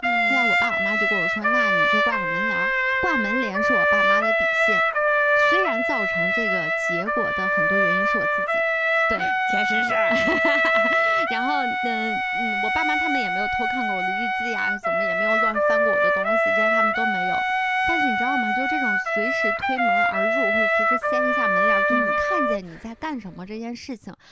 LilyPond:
\new Staff \with { instrumentName = "trumpet" } { \time 4/4 \tempo 4 = 85 f''4 e''4 d''4 c''4~ | c''4 d''4 e''4 d''4 | e''2 d''2 | e''4 fis''4 e''2 |
fis''1~ | fis''4 e''4 d''4 e''4 | fis''2. e''8. g''16 | f''8 e''4~ e''16 d''2~ d''16 | }